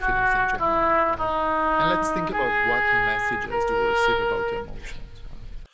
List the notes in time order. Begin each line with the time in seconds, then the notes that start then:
0.00 F#4
0.59 E4
1.17 D#4
2.32 G#4
3.50 A#4